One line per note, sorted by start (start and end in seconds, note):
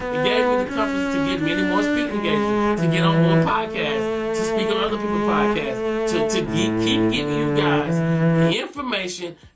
0.00 0.66 B3
0.68 1.38 C#4
1.39 2.09 D4
2.10 2.77 G#3
2.77 3.47 E3
3.49 4.88 A3
4.89 5.57 G#3
5.57 6.44 A3
6.45 7.15 A2
7.15 7.85 D3
7.85 8.53 E3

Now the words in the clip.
It gave me the confidence to get many more speaking engagements, to get on more podcasts, to speak on other people's podcasts, to, to keep giving you guys information